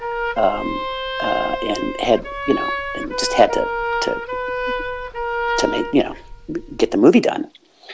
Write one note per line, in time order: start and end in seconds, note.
0.00 0.35 A#4
0.35 2.21 C5
2.23 3.06 C#5
3.09 3.48 B4
3.48 4.27 A#4
4.27 5.10 B4
5.13 5.96 A#4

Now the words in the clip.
um, uh, and had, you know, and just had to, to, to make, you know, get the movie done.